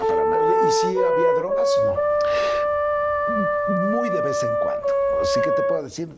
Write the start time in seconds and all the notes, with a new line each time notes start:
0.00 A4
0.95 B4
1.47 C#5
1.94 D5
4.82 C#5